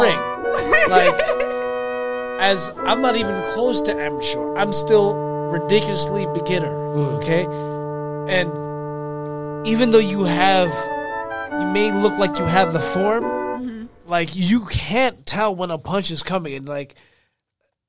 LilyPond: <<
  \new Staff \with { instrumentName = "trumpet" } { \time 4/4 \tempo 4 = 141 d''4 fis''2 dis''4~ | dis''2~ dis''8 e''4 g''8~ | g''8 fis''2.~ fis''8~ | fis''1~ |
fis''1~ | fis''1~ | fis''4 a''4. g''8 fis''4~ | fis''4 e''4 fis''4 b'4 | }
  \new Staff \with { instrumentName = "horn" } { \time 4/4 b'4 cis''8 b'8 cis''4 b'4~ | b'2~ b'8 a'4.~ | a'1~ | a'1~ |
a'1~ | a'1~ | a'1~ | a'4 b'4 cis''4 fis'4 | }
  \new Staff \with { instrumentName = "trombone" } { \time 4/4 fis'1~ | fis'2~ fis'8 e'4.~ | e'8 d'2.~ d'8~ | d'1~ |
d'1~ | d'1~ | d'4 e'8 d'8 e'4 d'4~ | d'2 cis'4 d'4 | }
  \new Staff \with { instrumentName = "tuba" } { \time 4/4 b4 ais2 b4~ | b2~ b8 c'4 cis'8~ | cis'8 d'2 d4.~ | d1~ |
d1~ | d1 | d'4 cis'2 d'4~ | d'4 b4 ais4 b4 | }
>>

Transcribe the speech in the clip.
the ring, like, as I'm not even close to amateur, I'm still ridiculously beginner. Mm. Okay, and even though you have, you may look like you have the form, Mm-hmm. like you can't tell when a punch is coming, and like,